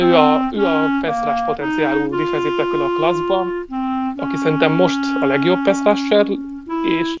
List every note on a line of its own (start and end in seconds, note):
0.00 0.52 C4
0.55 1.05 C#4
1.05 1.57 A#3
1.59 2.09 D#4
2.09 3.66 F4
3.68 4.15 C4
4.15 6.63 C#4
6.66 7.17 E4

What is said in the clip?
ő a, ő a passzrás potenciálú defensív a klasszban, aki szerintem most a legjobb pass és